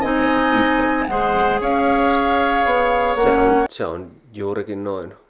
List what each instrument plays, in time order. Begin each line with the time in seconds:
0.00 bassoon C4, clarinet D#4, oboe D#5, flute G#5
1.07 bassoon G#3, clarinet G#4, oboe C5, flute F#5
1.60 bassoon C#4, oboe C#5, flute F5
2.65 bassoon B3
3.15 bassoon A#3, clarinet C#4, flute F#5